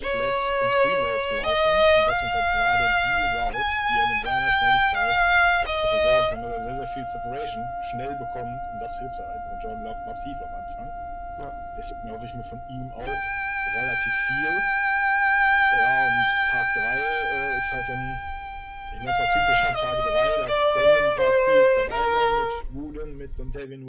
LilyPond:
\new Staff \with { instrumentName = "violin" } { \time 4/4 \tempo 4 = 85 cis''2 dis''4 f''4~ | f''4 gis''4 g''4 f''4 | dis''4 f''2.~ | f''1~ |
f''2~ f''8 g''4.~ | g''1~ | g''2. f''4 | dis''4 d''4 c''4 ais'4 | }